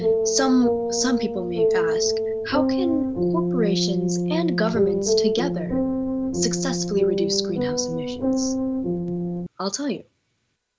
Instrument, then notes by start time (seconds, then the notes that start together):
tuba
0.00 A3
0.61 A#3
1.55 A3
2.52 C4
3.16 F3
4.74 G3
5.06 A3
5.37 F3
5.70 C4
6.33 F3
6.95 G3
7.56 B3
8.21 C4
8.84 F3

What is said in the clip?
some some people may ask, how can corporations and governments together successfully reduce greenhouse emissions? I'll tell you.